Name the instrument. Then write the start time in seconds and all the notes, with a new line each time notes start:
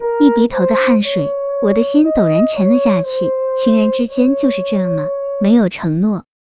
horn
0.00 A#4
0.51 C5
1.02 C#5
2.03 D#5
2.54 C#5
3.03 C5
4.08 C#5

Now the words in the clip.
一鼻头的汗水，我的心陡然沉了下去。情人之间就是这吗？没有承诺，